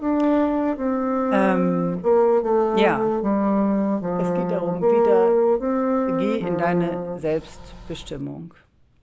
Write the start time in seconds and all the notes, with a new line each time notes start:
0.00 D4
0.76 C4
2.02 A#3
2.42 A3
3.22 G3
4.00 F3
4.80 A#3
5.59 C4
6.40 F3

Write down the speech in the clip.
Ähm, ja, es geht darum, wieder geh in deine Selbstbestimmung.